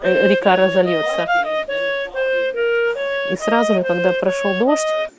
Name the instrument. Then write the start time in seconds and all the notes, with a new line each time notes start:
clarinet
0.02 C5
0.42 C#5
0.85 D#5
1.27 F5
1.44 D#5
1.67 C#5
2.13 C5
2.54 A#4
2.95 C#5
3.39 D#5
3.81 C5
4.24 C#5
4.66 D#5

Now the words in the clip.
rain река разольется. И сразу же, когда прошел дождь,